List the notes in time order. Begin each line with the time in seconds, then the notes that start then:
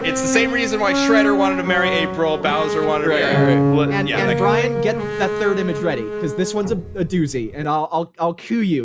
0.00 C4
0.83 C#4
1.64 F#3
2.48 G#3
3.32 C#3
4.17 A#3
4.97 G#3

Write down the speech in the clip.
It's the same reason why Shredder wanted to marry April, Bowser wanted to marry. right, right. And yeah, and that kind of Brian, get that third image ready because this one's a, a doozy, and I'll I'll I'll cue you.